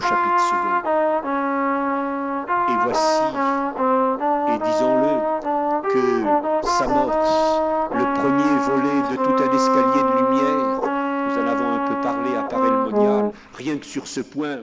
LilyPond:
\new Staff \with { instrumentName = "trombone" } { \time 4/4 \tempo 4 = 144 f'2 dis'4 cis'4~ | cis'2 f'4 dis'4 | cis'4 c'4 d'4 dis'4~ | dis'4 d'4 g'4 d'8 dis'8 |
f'8 d'8 dis'2 cis'4~ | cis'2 c'2~ | c'2 cis'2~ | cis'2 c'4 gis4 | }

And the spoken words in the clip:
chapitre second. Et voici, et disons-le, que s'amorce le premier volet de tout un escalier de lumière. Nous en avons un peu parlé à Parelmonial. Rien que sur ce point,